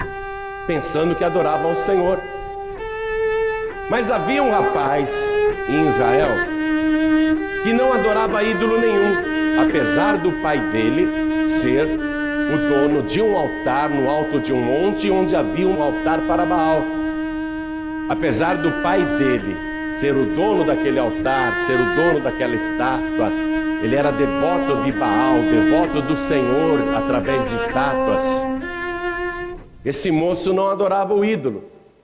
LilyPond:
\new Staff \with { instrumentName = "cello" } { \time 4/4 \tempo 4 = 65 g'2. a'4 | g'4. gis'8 g'8. f'16 dis'4 | g'4 f'4 dis'8 d'8 dis'4~ | dis'4 d'4 dis'2~ |
dis'1 | d'4 dis'2 f'4 | dis'2 cis'4 dis'4 | cis'4. c'16 ais16 c'4 f'4 | }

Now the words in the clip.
pensando que adoravam ao Senhor. Mas havia um rapaz em Israel que não adorava ídolo nenhum, apesar do pai dele ser o dono de um altar no alto de um monte onde havia um altar para Baal. Apesar do pai dele ser o dono daquele altar, ser o dono daquela estátua, ele era devoto de Baal, devoto do Senhor através de estátuas. Esse moço não adorava o ídolo.